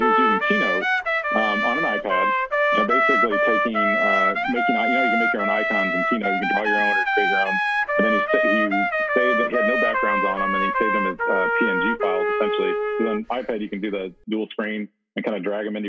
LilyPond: \new Staff \with { instrumentName = "trumpet" } { \time 4/4 \tempo 4 = 145 a'4 d''4 fis''8 e''8 d''4~ | d''4 c''4 d''4 e''4 | d''4 e''4. f''16 g''16 f''4~ | f''4 e''2 f''8 g''8 |
gis''4 g''4 gis''4 d''4 | dis''4 f''8 dis''8 d''4 dis''4 | c''4 cis''4 c''4 ais'4~ | ais'4 gis'2. | }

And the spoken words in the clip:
He was using Keynote um, on an iPad. You know, basically taking uh, making you know you can make your own icons in Keynote. You can draw your own or create your own. And then he he saved. He had no backgrounds on them, and he saved them as uh, PNG files essentially. So on iPad, you can do the dual screen and kind of drag them into